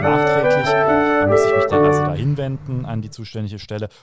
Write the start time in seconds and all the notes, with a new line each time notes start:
0.00 D4 A4 D5 F#5
0.22 C#4
0.42 B3 B4 G5
0.63 C#4 A4 E5
0.87 D4 F#5
1.06 D5
1.27 A3 G4 E5
1.49 C#5
1.70 D3 F#4 A4 D5